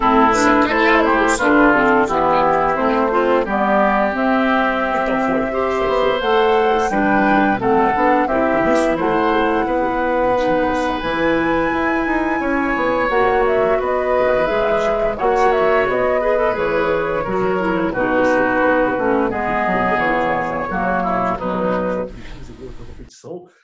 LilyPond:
<<
  \new Staff \with { instrumentName = "flute" } { \time 4/4 \tempo 4 = 87 a'8 b'8 c''4 b'8 a'8 g'4 | c''4 d''4 e''2~ | e''4 fis''4 g''4 fis''4 | e''4 fis''2. |
gis''2. fis''8 e''8 | dis''4 e''4 fis''8 e''8 dis''4 | cis''2 b'2 | dis''4 cis''2 b'4 | }
  \new Staff \with { instrumentName = "oboe" } { \time 4/4 e'4 a'8 g'8 f'4 e'4~ | e'8 c'8 g'2. | c''2 b'4 a'4 | g'4 c''4 b'2~ |
b'2 cis''2 | b'2 cis''4. b'8~ | b'4 ais'4 fis'2 | gis'2 fis'8 e'8 dis'4 | }
  \new Staff \with { instrumentName = "clarinet" } { \time 4/4 c'8 d'8 e'4 d'8 c'8 b4 | c'8 f'8 b4 c'2 | g'4 a'4 d'4 c'8 d'8 | e'2. dis'4 |
e'2. fis'4~ | fis'4 gis'4 fis'4. gis'16 a'16 | gis'4 fis'8 e'8 dis'4. cis'8 | b2 ais4 fis4 | }
  \new Staff \with { instrumentName = "bassoon" } { \time 4/4 a,4 a4 d4 e4 | a4 g4 c'2~ | c'8 b8 a4 g4 a8 b8 | c'8 b8 a4 b2 |
e4 e'8 dis'8 cis'8 b8 ais4 | b4 gis4 ais4 b4 | e4 fis4 b,4 b8 a8 | gis8 fis8 e4 fis4 b,4 | }
>>